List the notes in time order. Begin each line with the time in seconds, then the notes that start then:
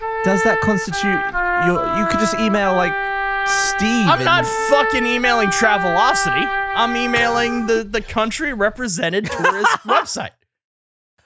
0.00 A4
0.90 G4
1.32 F4
1.73 E4
2.61 G4
4.36 A4
5.22 G4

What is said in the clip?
Does that constitute your? You could just email like Steve. I'm in- not fucking emailing Travelocity. I'm emailing the the country represented tourist website.